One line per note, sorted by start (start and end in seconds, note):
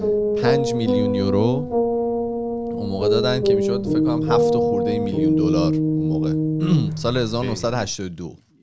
0.00 0.42 G#3
0.42 0.85 A#3
0.85 1.71 B3
1.71 2.99 A#3
2.99 3.42 G#3
3.42 3.85 G3
3.86 4.27 D#3
4.27 5.12 A#3
5.13 6.84 D#3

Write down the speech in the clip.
5 میلیون یورو اون موقع دادن که می‌شد فکر کنم 7 خورده میلیون دلار اون موقع. سال 1982